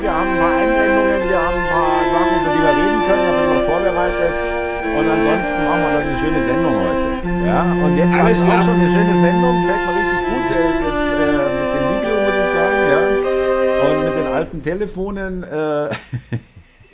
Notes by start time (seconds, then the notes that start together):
0.00 C4 E4 C5 G5
1.19 F4 A5
1.82 E4
2.41 D4 D5
3.06 C4
3.62 A#3 G5
4.81 A3 E4 C5
5.40 A#3 D4
6.02 C4 E4
7.22 F3 F4 A5
9.63 F4
10.22 E4
10.81 D4 D5
11.42 C4
12.01 B3 G4 G5
13.22 C4 C5 D#5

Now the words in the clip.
Wir haben ein paar Einblendungen, wir haben ein paar Sachen, über die wir reden können, ein bisschen was vorbereitet. Und ansonsten machen wir dann eine schöne Sendung heute. Ja, und jetzt war es auch schon eine schöne Sendung. Fällt mir richtig gut, äh, das äh, mit dem Video, muss ich sagen, ja. Und mit den alten Telefonen. Äh,